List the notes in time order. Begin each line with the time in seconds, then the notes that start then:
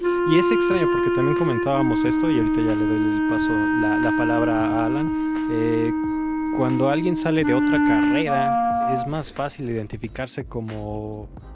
0.00 F4
1.71 D#4
7.40 D4
8.24 A#3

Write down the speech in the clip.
Y es extraño porque también comentábamos esto, y ahorita ya le doy el paso, la, la palabra a Alan. eh, cuando alguien sale de otra carrera, es más fácil identificarse como